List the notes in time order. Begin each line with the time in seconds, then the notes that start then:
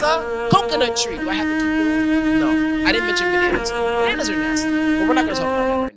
0.00 A#3
1.17 D#4
2.91 F4
3.55 A#3
4.11 D#4
5.31 C4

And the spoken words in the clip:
a coconut tree. Do I have to keep going? No. I didn't mention bananas. Bananas are nasty, but we're not going to talk about that right